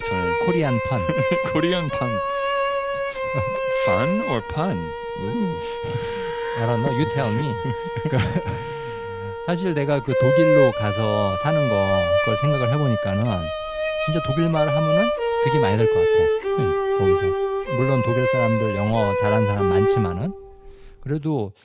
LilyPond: \new Staff \with { instrumentName = "violin" } { \time 4/4 \tempo 4 = 95 ais'4 c''2 cis''4~ | cis''4 c''2 ais'4~ | ais'1~ | ais'1 |
c''4 d''2.~ | d''4 dis''2 d''4 | ais'4 a'4 g'2 | c''2 b'4 g'4 | }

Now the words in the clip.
저는 코리안 판. 코리안 판. fun or pun? 우. I don't know. You tell me. 그, 사실 내가 그 독일로 가서 사는 거, 그걸 생각을 해보니까는 진짜 독일 말을 하면은 득이 많이 될것 같아. 네. 거기서. 물론 독일 사람들 영어 잘하는 사람 많지만은 그래도